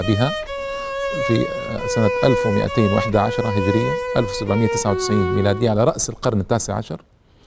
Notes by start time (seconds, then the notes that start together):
0.00 D#5
0.46 C#5
1.77 B4
2.66 C#5
3.12 B4
4.46 A#4
4.86 F#4